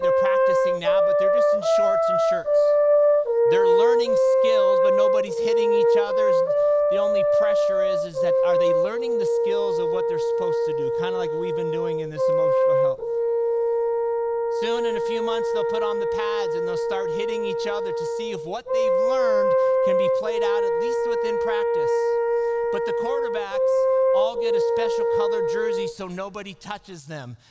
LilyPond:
\new Staff \with { instrumentName = "horn" } { \time 4/4 \tempo 4 = 74 c''4 d''4 e''4 d''4 | ais'4 c''4. ais'4 c''8 | d''2 c''4 ais'4~ | ais'2. c''4 |
ais'1~ | ais'2. c''4~ | c''4 ais'2.~ | ais'4 c''4 ais'2 | }